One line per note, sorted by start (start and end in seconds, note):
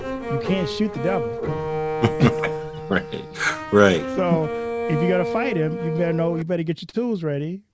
0.00 0.21 C4
0.21 0.46 A#3
0.47 0.94 G#3
0.94 1.44 A#3
1.46 3.44 D#3
3.44 3.94 D#4
3.95 4.41 C4
4.41 6.40 A#3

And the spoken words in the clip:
you can't shoot the devil. right. Right. So if you got to fight him, you better know you better get your tools ready,